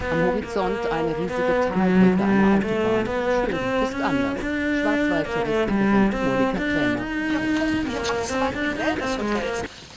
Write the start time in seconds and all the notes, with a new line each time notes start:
0.00 B3
0.43 A#3
1.28 B3
1.75 F#3
2.18 G3
2.62 A3
3.06 B3
3.52 C4
3.92 C#4
4.41 D4
5.25 A#3
5.46 A3
5.69 G3
6.11 C4
6.57 D4
6.98 D#4
7.86 A#3
8.29 C4
8.54 D4
8.76 D#4
8.99 C4
9.20 G#3
9.41 A#3